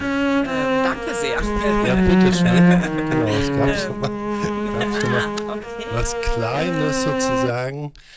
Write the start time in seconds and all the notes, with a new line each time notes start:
0.00 C#4
0.45 C4
0.93 A#3
1.41 G#3
1.87 F#3
2.34 F3
2.81 D#3
3.29 C#3
3.75 G#3
5.62 A#3
6.57 C4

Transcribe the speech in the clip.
Äh, danke sehr. Ja, bitteschön. genau, es gab schon mal, gab schon mal Ah, okay. was Kleines sozusagen